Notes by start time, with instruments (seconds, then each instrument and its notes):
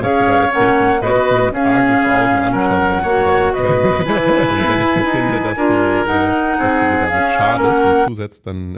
0.00 bassoon C#4, clarinet G#4, oboe C#5, flute F5
0.48 bassoon A#3, clarinet C#4, flute F#5
1.01 bassoon B3, clarinet F#4, oboe B4, flute D#5
1.51 bassoon C#4, clarinet C#4, oboe G#4, flute F5
2.01 bassoon C#3
2.51 bassoon F#3, oboe A#4, flute F#5
3.02 bassoon A#3, clarinet F#4, oboe C#5
3.53 bassoon B3, oboe B4, flute D#5
4.04 bassoon E3, clarinet E4, flute G#5
4.56 bassoon E4
5.04 bassoon D#4
5.56 bassoon D4, clarinet F4, oboe A#4
6.06 clarinet D#4, bassoon D#4, flute F#5
6.58 bassoon C4, oboe G#4
7.07 clarinet C#4, bassoon C#4, flute F5
7.57 bassoon A#3, oboe A#4, flute F#5